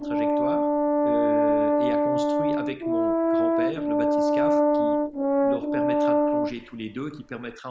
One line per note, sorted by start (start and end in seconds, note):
0.00 2.80 D4
2.80 3.74 E4
3.75 5.13 D4
5.13 5.60 C#4
5.61 6.55 D4